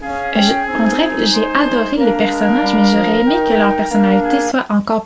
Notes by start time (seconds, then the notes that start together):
0.00 C#4 G#4 F5
0.35 G5
0.65 C4 D#4 G#5
1.31 G#3 C5
1.94 A#3 D4 A#4 F5
2.26 G#3
2.61 G3
2.92 F3
3.24 D#3 D#4 G5
3.88 A#3 D4 F5
4.23 G#4